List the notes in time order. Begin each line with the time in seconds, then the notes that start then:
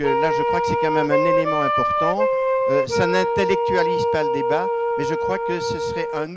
0.03 A#4
1.09 C5
1.43 D5
2.16 C5
2.88 A#4